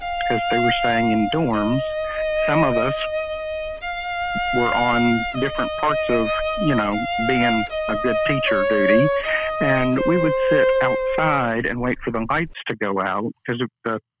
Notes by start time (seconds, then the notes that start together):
0.00 F5
1.52 D#5
3.80 F5
5.34 D#5
6.92 F5
7.69 D#5
8.46 C#5
9.23 D#5
9.96 C5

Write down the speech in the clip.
because they were staying in dorms, some of us were on different parts of, you know, being a good teacher duty. And we would sit outside and wait for the lights to go out because the